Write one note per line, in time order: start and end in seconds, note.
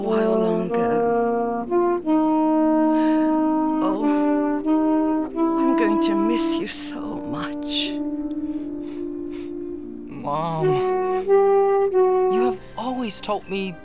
0.00 0.66 A3
0.66 1.65 A#3
1.66 1.99 F4
2.01 3.97 D#4
3.97 4.61 D4
4.61 5.27 D#4
5.30 6.61 E4
6.61 10.56 D4
10.56 11.22 F#4
11.23 11.89 G4
11.89 12.55 F#4